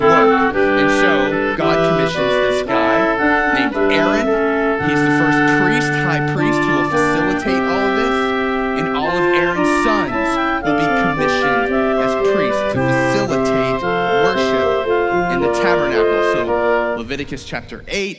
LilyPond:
<<
  \new Staff \with { instrumentName = "clarinet" } { \time 4/4 \tempo 4 = 113 a'4 b'2 e''4 | d''4 e''4 fis''4 e''4~ | e''4 fis''2. | a''4 g''2.~ |
g''4 a''4 ais''4 a''8 g''8 | f''4 g''8 f''8 e''4 d''4 | c''4 e''4 f''4 e''4 | f''4 d''4 dis''4 d''4 | }
  \new Staff \with { instrumentName = "oboe" } { \time 4/4 e'8 fis'8 g'4. a'8 b'4~ | b'4 a'2 b'4 | a'1 | d''2 e''2~ |
e''4 c''4 d''4 e''4 | d''2~ d''8 c''4 b'8 | g'4 c''2.~ | c''4 ais'4 c''4 ais'4 | }
  \new Staff \with { instrumentName = "clarinet" } { \time 4/4 c'4 d'2 g'4 | fis'4 e'4 d'8 cis'8 d'4 | cis'4 d'2. | f'4 d'4 g'2~ |
g'4 f'2 e'4 | a'4 g'2. | e'4 g'4 a'4 g'4 | f'1 | }
  \new Staff \with { instrumentName = "tuba" } { \time 4/4 a4 g2 e4 | b4 cis'4 d'4 g4 | a4 d2. | d'4 ais4 c'2~ |
c'4 f'4 d'4 cis'4 | d'8 c'8 b4 c'4 g4 | c4 c'4 f8 a8 c'8 ais8 | a8 f8 ais4 a4 ais4 | }
>>